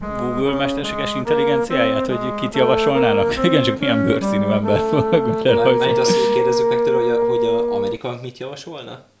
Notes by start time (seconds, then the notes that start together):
0.01 G#3
0.44 C#3
0.82 G#3
1.25 A#3
1.69 C4
2.08 G#3
2.53 A3
2.92 A#3
3.35 C4
3.80 C#4
4.20 G3
4.62 A3
5.45 A#3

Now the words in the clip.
Google mesterséges intelligenciáját, hogy kit javasolnának? Igen, csak milyen bőrszínű ember Mert azt hogy kérdezzük meg tőle, hogy a, hogy a Amerika mit javasolna?